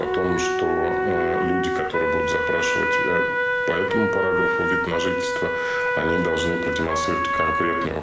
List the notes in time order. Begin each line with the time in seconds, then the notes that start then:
0.00 F#4
1.92 B4
3.89 A#4
4.91 B4
6.88 C#5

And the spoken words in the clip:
о том, что э, люди, которые будут запрашивать э, по этому параграфу вид на жительство, они должны продемонстрировать конкретную